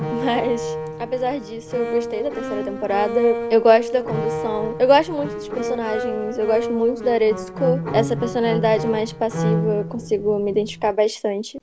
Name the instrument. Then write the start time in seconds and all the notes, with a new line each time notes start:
double bass
0.00 D#3
1.72 A#3
2.34 C4
2.89 A#3
4.11 D#3
5.23 G#3
5.56 A#3
5.84 B3
6.41 A#3
6.99 G#3
7.28 F#3
7.58 E3
7.89 C#3
8.17 F#3
8.45 E3
8.74 D#3
9.33 E3